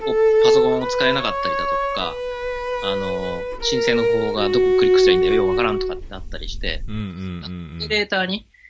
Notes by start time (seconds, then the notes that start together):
0.00 A4
0.80 B4
1.18 C#5
1.98 B4
3.60 A#4
4.36 F#4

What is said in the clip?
パソコンを使えなかったりだとか、あのー、申請の方法がどこクリックしたらいいんだよ、ようわからんとかってあったりして、うんうんうん、データに